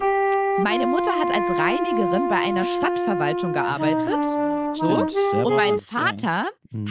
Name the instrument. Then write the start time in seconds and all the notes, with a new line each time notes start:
saxophone
0.00 G4
0.66 F4
3.76 D#4
4.08 D4
4.77 D#4
5.12 G4
5.45 G#4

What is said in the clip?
Meine Mutter hat als Reinigerin bei einer Stadtverwaltung gearbeitet. So. Stimmt. Und mein. Vater Mhm.